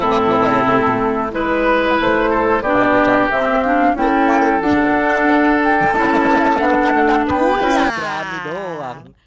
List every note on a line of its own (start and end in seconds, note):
0.00 0.66 A2
0.00 1.30 C4
0.00 1.31 E4
0.00 1.30 A4
0.66 1.32 A3
1.30 1.99 G#3
1.30 2.62 E4
1.30 1.99 B4
1.30 2.30 B4
1.99 2.62 A3
1.99 2.62 C5
2.30 2.62 A4
2.62 3.27 B3
2.62 3.31 D4
2.62 3.94 G4
2.62 3.27 D5
3.30 3.94 C4
3.30 3.64 C4
3.30 3.62 E5
3.62 3.95 D4
3.62 3.95 F5
3.94 4.60 C#4
3.94 4.61 E4
3.94 4.61 G5
4.00 7.26 A4
4.61 5.94 D4
4.61 5.60 F#5
5.64 5.93 G5
5.93 6.59 C#4
5.93 6.57 E4
5.93 6.58 A5
6.57 6.92 B3
6.57 7.56 D4
6.57 7.24 F#5
6.92 7.25 A3
7.26 7.59 B3
7.26 7.90 B4
7.26 7.90 G5
7.59 7.90 C#4
7.59 7.90 E4